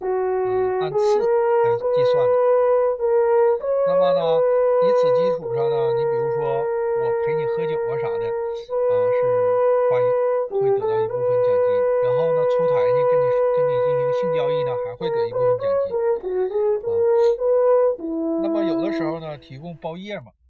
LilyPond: \new Staff \with { instrumentName = "horn" } { \time 4/4 \tempo 4 = 100 fis'4. gis'8 ais'4 b'4~ | b'4 ais'4 cis''4 b'4~ | b'4 ais'2.~ | ais'2~ ais'8 b'4.~ |
b'4. g'8 a'8 b'4.~ | b'1~ | b'4 ais'8 b'8 cis''8 ais'8 fis'8 gis'8 | ais'4 b'4 e'2 | }